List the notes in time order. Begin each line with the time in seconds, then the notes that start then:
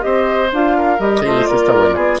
0.00 C4 G4 C5 D#5
0.52 D4 F4 F5
0.77 A#4
0.99 G3 G4 D#5
1.24 A3 F4 C5
1.46 A#3 A#4 D5
1.95 B3 G#4